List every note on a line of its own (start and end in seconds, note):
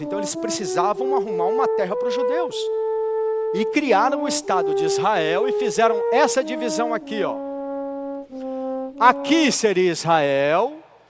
0.00 0.31 D4
0.31 0.59 E4
0.59 0.91 F#4
0.94 1.25 G4
1.25 1.88 A4
1.88 2.50 B4
2.50 3.77 A4
3.80 4.44 D4
4.44 5.07 G4
5.12 5.74 G#4
5.74 6.36 A#4
6.36 6.99 D#4
6.99 8.27 C#4
8.29 8.92 C4
8.92 9.56 C#4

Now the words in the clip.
Então eles precisavam arrumar uma terra para os judeus. E criaram o Estado de Israel e fizeram essa divisão aqui, ó. Aqui seria Israel